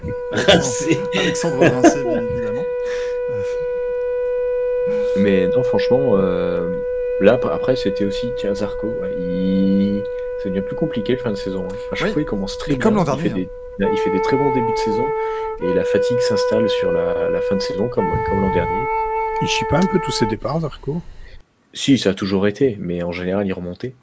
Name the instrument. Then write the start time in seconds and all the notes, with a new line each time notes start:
flute
0.00 B4
13.82 A4
15.59 B4
17.96 A4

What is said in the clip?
Alexandre, Rincé. Alexandre Rincé, bien évidemment. Mais non, franchement, euh, là, ap- après, c'était aussi, tiens, Zarco, ouais, il... ça devient plus compliqué le fin de saison. hein. À chaque Oui. fois, il commence très bien. comme l'an il fait, des... il fait des très bons débuts de saison et la fatigue s'installe sur la, la fin de saison, comme, ouais, comme l'an dernier. Il chie pas un peu tous ses départs, Zarco? Si, ça a toujours été, mais en général, il remontait.